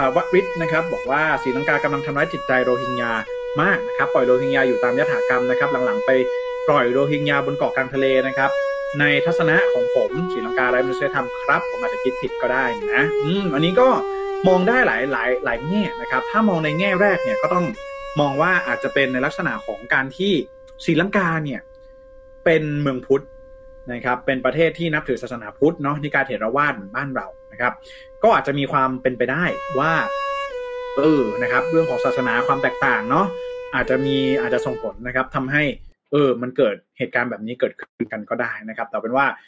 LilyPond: \new Staff \with { instrumentName = "violin" } { \time 4/4 \tempo 4 = 55 b'4 ais'4 cis''4 b'4~ | b'2.~ b'16 cis''8.~ | cis''16 b'4 fis'4 b'4 ais'8 gis'16~ | gis'16 g'2 ais'4 c''8.~ |
c''16 cis''2 c''4.~ c''16~ | c''1~ | c''2. cis''4 | b'2. a'4 | }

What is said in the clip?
วัตริศนะครับ บอกว่าศรีลังกากำลังทำร้ายจิตใจโรฮิงญามากนะครับ ปล่อยโรฮิงญาอยู่ตามยถากรรมนะครับ หลังๆ ไปปล่อยโรฮิงญาบนเกาะกลางทะเลนะครับในทัศนะของผมศรีลังกาไร้มนุษยธรรมครับ ผมอาจจะคิดผิดก็ได้นะ อืมอันนี้ก็มองได้หลายหลายหลายแง่นะครับ ถ้ามองในแง่แรกเนี่ยก็ต้องมองว่าอาจจะเป็นในลักษณะของการที่ศรีลังกาเนี่ยเป็นเมืองพุทธนะครับเป็นประเทศที่นับถือศาสนาพุทธเนาะนิกายเถรวาทเหมือนบ้านเรานะครับก็อาจจะมีความเป็นไปได้ว่าเออนะครับ เรื่องของศาสนาความแตกต่างเนาะอาจจะมีอาจจะส่งผลนะครับทำให้เออ มันเกิดเหตุการณ์แบบนี้เกิดขึ้นกันก็ได้นะครับ แต่เป็นว่า